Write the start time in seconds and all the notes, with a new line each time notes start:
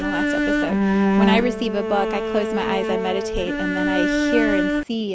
0.00 D4
0.69 G3
1.40 A3
3.46 D4